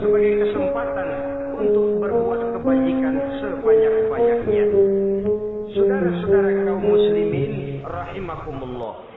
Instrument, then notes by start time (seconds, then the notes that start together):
tuba
0.00 G#3
0.55 C#4
1.58 G#3
2.10 A#3
2.63 C4
3.13 C#4
3.63 A3
4.15 A#3
4.45 G#3
4.72 G3
5.22 G#3
5.74 G3
5.99 F3
6.26 G3
6.81 G#3
7.31 C#3